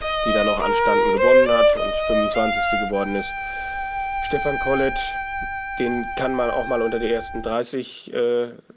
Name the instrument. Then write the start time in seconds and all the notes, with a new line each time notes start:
violin
0.01 D#5
0.60 A#4
1.17 C5
1.45 D5
1.76 D#5
2.34 F5
2.92 G5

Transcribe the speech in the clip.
die da noch anstanden, gewonnen hat und 25. geworden ist. Stefan Collett den kann man auch mal unter die ersten 30, äh,